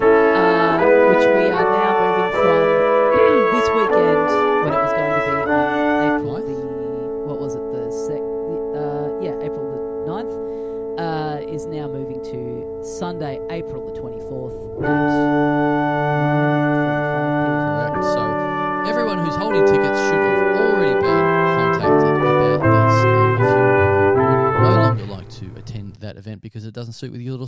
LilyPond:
<<
  \new Staff \with { instrumentName = "trumpet" } { \time 4/4 \tempo 4 = 77 a'4 b'4 d''2 | cis''4 d''4 e''4 fis''4 | e''1~ | e''1~ |
e''2. fis''4~ | fis''2. d''4~ | d''4 b'2 c''4 | d''4 c''4 b'4 a'4 | }
  \new Staff \with { instrumentName = "horn" } { \time 4/4 e'2 a'4 b'4~ | b'8 a'4 gis'8 a'2~ | a'1~ | a'1~ |
a'1~ | a'1~ | a'4 g'2. | fis'4 e'8 fis'8 g'4. fis'16 e'16 | }
  \new Staff \with { instrumentName = "trombone" } { \time 4/4 cis'4 b4 fis'4 e'4~ | e'4 d'4 e'4 d'4 | cis'1~ | cis'1~ |
cis'2. d'4~ | d'1~ | d'2. e'4 | a8 b8 c'4 d'4 e'8 c'8 | }
  \new Staff \with { instrumentName = "tuba" } { \time 4/4 a4 gis4 fis4 gis4 | a4 b4 cis'4 d'4 | a1~ | a1~ |
a2. d4~ | d2. fis4~ | fis4 g4 fis4 e4 | d4 a,4 b,8 g,8 c8 a,8 | }
>>